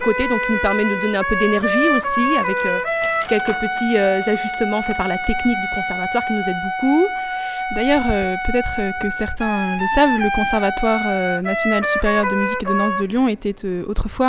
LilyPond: \new Staff \with { instrumentName = "trumpet" } { \time 4/4 \tempo 4 = 147 b'2. cis''4 | d''4 cis''4 b'4 e''4 | fis''1~ | fis''1~ |
fis''1~ | fis''2. gis''4 | a''4 g''4 fis''2 | e''4 d''8 cis''8 b'4 cis''4 | }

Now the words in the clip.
côté, donc qui nous permet de nous donner un peu d'énergie aussi, avec euh, quelques petits euh, ajustements faits par la technique du conservatoire qui nous aide beaucoup. D'ailleurs, euh, peut-être que certains le savent, le Conservatoire national supérieur de musique et de danse de Lyon était autrefois